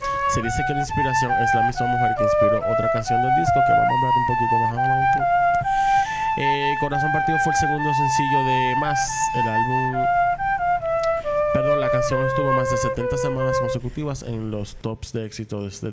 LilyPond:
\new Staff \with { instrumentName = "flute" } { \time 4/4 \tempo 4 = 139 cis''4 fis''4 a''4 g''4 | fis''4 d''4 e''4 fis''4 | f''4 ais''4 a''4 g''4 | f''4 g''4 a''2 |
g''2 a''2~ | a''8 g''8 a''2 f''4 | g''8 f''8 e''4 d''2 | c''2 b'4 c''4 | }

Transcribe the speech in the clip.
se dice que la inspiración es la misma mujer que inspiró otra canción del disco, que vamos a hablar un poquito más adelante. Eh, Corazón Partido fue el segundo sencillo de Más, el álbum Perdón, la canción estuvo más de 70 semanas consecutivas en los tops de éxito desde